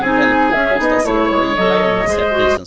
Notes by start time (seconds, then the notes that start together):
0.00 C4 D#4 G#4 G#5
0.51 C#4 E5
0.75 B3 D#4 D#5
1.03 A3 E4 C#5
1.30 G#3
1.55 F#3 A4 D#5
2.05 G#3 G#4 C5
2.31 F#4